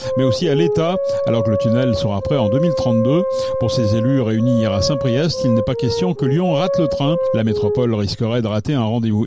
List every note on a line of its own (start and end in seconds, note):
0.00 0.40 C5
0.40 0.83 G#4
0.83 2.15 C#5
2.19 4.36 C5
4.36 5.25 C#5
5.29 5.69 C5
5.69 6.13 A#4
6.15 6.36 G#4
6.36 7.02 C#5
7.02 7.45 C5
7.45 7.89 G#4